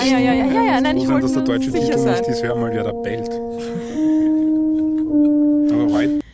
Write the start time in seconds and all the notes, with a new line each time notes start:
0.00 C4
1.72 A#3
3.93 D#4
5.09 D4